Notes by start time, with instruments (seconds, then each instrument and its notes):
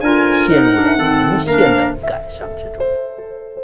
0.00 tuba D4, clarinet F4, trumpet A#4, violin G#5
0.48 tuba D#4, clarinet D#4, violin F#5
0.75 clarinet D4
0.96 tuba D#3, clarinet C4, trumpet A4
1.45 tuba A#3, clarinet D4, trumpet A#4, violin F5